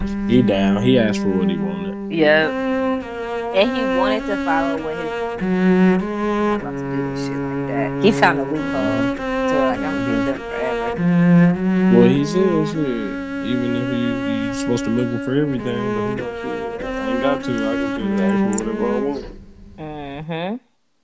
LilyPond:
\new Staff \with { instrumentName = "cello" } { \time 4/4 \tempo 4 = 100 g1 | c'4 ais4 c'4 cis'4 | ais4 fis4 gis4 cis4~ | cis2~ cis16 cis'4 c'8.~ |
c'16 cis'4 ais4 f4 fis8.~ | fis16 gis4 cis'2~ cis'8.~ | cis'2 gis4 ais4 | c'4 cis'4 g4 gis4 | }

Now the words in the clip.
he he down. He asked for what he wanted. Yep. And he wanted to follow what his. I'm not about to do this shit like that. He found a loophole Mhm. to where like I'm gonna be with them forever. Well, he said shit. Even if you you supposed to milk him for everything, but he like shit. I ain't got to. I can just ask for whatever I want. Mm-hmm.